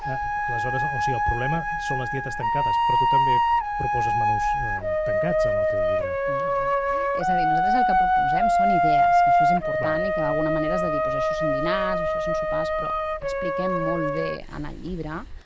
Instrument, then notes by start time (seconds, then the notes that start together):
flute
0.00 G#5
2.40 A#5
3.60 G#5
4.80 D#5
6.01 C#5
7.20 F#5
8.39 F5
9.60 D#5
13.20 C#5